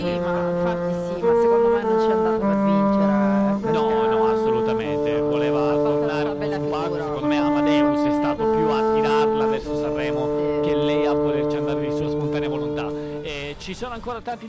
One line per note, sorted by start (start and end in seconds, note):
0.00 1.20 F3
1.21 1.81 A#3
1.81 2.39 A3
2.39 3.59 G3
3.61 4.81 A3
4.81 7.19 D3
7.19 8.37 D4
8.37 9.57 A3
9.63 13.23 D3